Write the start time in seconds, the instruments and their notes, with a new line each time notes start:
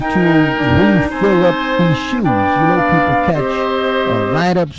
0.00 bassoon D#4, clarinet D#4, oboe A#4, flute G5
0.56 bassoon D4
1.10 bassoon C4, oboe C5, flute G#5
2.20 bassoon B3, clarinet D4, oboe D5, flute G5
2.76 flute F5
3.32 bassoon C4, clarinet G4, oboe C5, flute D#5